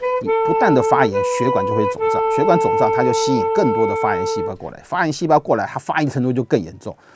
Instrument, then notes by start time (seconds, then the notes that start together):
saxophone
0.00 B4
0.24 A4
1.11 B4
1.97 A4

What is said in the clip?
你不断的发炎，血管就会肿胀，血管肿胀，它就吸引更多的发炎细胞过来，发炎细胞过来，它发炎程度就更严重，